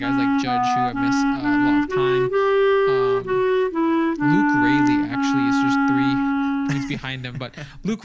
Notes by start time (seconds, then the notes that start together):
0.00 C#4
0.44 B3
0.91 C#4
1.41 D4
1.87 F#4
2.30 G4
3.24 F#4
3.71 E4
4.16 D4
5.08 C#4